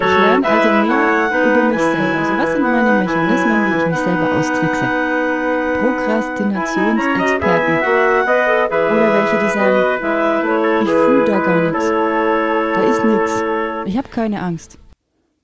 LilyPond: <<
  \new Staff \with { instrumentName = "clarinet" } { \time 4/4 \tempo 4 = 138 cis''4 e''4 fis''2 | gis''2 fis''4 gis''4~ | gis''4 fis''2.~ | fis''2. gis''4 |
ais''4 gis''4 fis''2 | e''2 dis''4 e''4 | cis''4 b'2 cis''4~ | cis''1 | }
  \new Staff \with { instrumentName = "trumpet" } { \time 4/4 a'4 b'4 cis''4 b'4~ | b'1~ | b'1~ | b'1 |
cis''8 dis''8 e''2 dis''4 | b'1~ | b'8 a'8 gis'4 b'4 a'4~ | a'1 | }
  \new Staff \with { instrumentName = "clarinet" } { \time 4/4 fis'4 e'2 dis'4 | e'2~ e'8 dis'8 e'4~ | e'4 dis'2.~ | dis'2. e'4~ |
e'8 fis'8 gis'8 e'8 fis'4 b'8 a'8 | gis'2 fis'4 e'4~ | e'1~ | e'1 | }
  \new Staff \with { instrumentName = "bassoon" } { \time 4/4 fis4 gis4 a4 b4 | e8 fis8 gis8 e8 b4 e8 fis8 | gis8 e8 b2.~ | b2. e'8 dis'8 |
cis'4 b4 ais4 b4 | e2 b4 gis4 | a4 e4 gis4 a4~ | a1 | }
>>